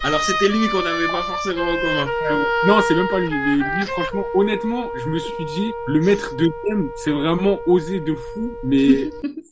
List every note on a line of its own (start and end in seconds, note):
0.00 0.49 D#5
0.49 1.52 D5
1.55 2.05 C5
2.05 3.30 A#4
3.30 3.56 G#4
3.59 3.84 G4
3.87 4.11 C5
4.11 9.22 A#4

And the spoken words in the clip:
Alors c'était lui qu'on n'avait pas forcément en commun. Euh, Non, c'est même pas lui. Mais lui, franchement, honnêtement, je me suis dit, le mettre deuxième, c'est vraiment osé de fou. Mais